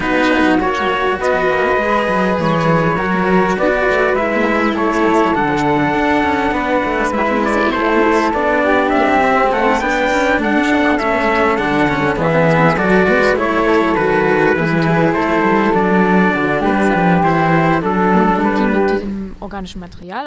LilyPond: <<
  \new Staff \with { instrumentName = "trumpet" } { \time 4/4 \tempo 4 = 101 b'4 cis''4 dis''2 | cis''2 d''4 e''4 | cis''4 fis''2. | e''8 d''8 c''4 d''4 e''4 |
fis''8 g''4 fis''4 e''4 fis''8~ | fis''8 e''4 d''4 cis''4 b'8~ | b'4. c''4 d''4. | b'4 c''4 a'4 b'4 | }
  \new Staff \with { instrumentName = "flute" } { \time 4/4 fis'2 b'2~ | b'4 ais'4 b'2 | a'2. b'4~ | b'4 a'4. g'4. |
a'8 b'4 a'2~ a'8~ | a'8 gis'4 a'8 b'8 cis''8 a'4~ | a'8 gis'4 a'2 fis'8 | g'2 a'4. g'8 | }
  \new Staff \with { instrumentName = "cello" } { \time 4/4 dis'4 fis'2 gis'4~ | gis'4 fis'2 e'4~ | e'4 d'2. | e'2 d'4. c'8~ |
c'8 d'2 cis'4 d'8 | cis'8 b4 fis'4 e'4 fis'8~ | fis'8 e'2 d'4.~ | d'4 e'4 d'2 | }
  \new Staff \with { instrumentName = "cello" } { \time 4/4 b4 ais4 b8 ais8 gis8 fis8 | e4 fis4 b8 a8 gis4 | a4 d4 d'8 cis'8 b8 a8 | gis4 a4 b4 c'4 |
a8 b8 cis'8 d'4 a4 d8~ | d8 e4 fis8 gis8 a4 dis8~ | dis8 e4 a8 g8 fis4 d8 | g8 f8 e4 fis4 g4 | }
>>